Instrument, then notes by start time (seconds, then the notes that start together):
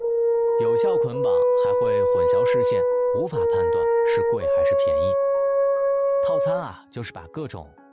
horn
0.00 A#4
1.12 B4
3.32 A#4
4.39 C#5